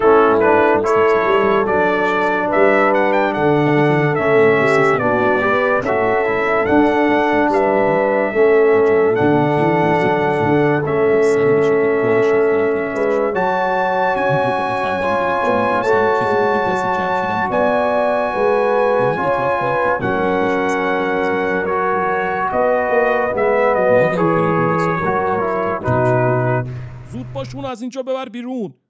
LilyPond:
<<
  \new Staff \with { instrumentName = "trumpet" } { \time 4/4 \tempo 4 = 72 a'8 b'8 cis''4 d''4 e''8 fis''16 g''16 | fis''4 e''4 d''4 e''4 | fis''4 e''2 fis''4~ | fis''4 e''2. |
a''4 gis''2 a''4~ | a''4 gis''2. | fis''2 cis''4 dis''4 | e''8 dis''8 cis''2 b'4 | }
  \new Staff \with { instrumentName = "horn" } { \time 4/4 e'4 a'2 b'4 | a'4. g'8 fis'8 b'8 a'4~ | a'4 b'4 a'2~ | a'2.~ a'8 b'8 |
cis''1~ | cis''4 d''4 b'4 cis''8 b'8 | ais'2. b'4~ | b'2 ais'4 fis'4 | }
  \new Staff \with { instrumentName = "trombone" } { \time 4/4 cis'8 d'8 e'4 d'2~ | d'4 cis'4 d'8 g'8 fis'8 e'8 | d'2 cis'4 d'4~ | d'4 cis'2. |
fis'2 f'4 fis'4~ | fis'2. f'4 | cis'2 fis'2 | b4 gis'4 fis'8 e'8 dis'4 | }
  \new Staff \with { instrumentName = "tuba" } { \time 4/4 a4. g8 fis4 g4 | d4 a4 b4 cis'4 | d'4 g4 a4 d8 e8 | fis8 d8 a2~ a8 gis8 |
fis4 cis'4. b8 a8 gis8 | fis4 b4 gis4 cis'4 | fis2. b8 ais8 | gis8 fis8 e4 fis4 b,4 | }
>>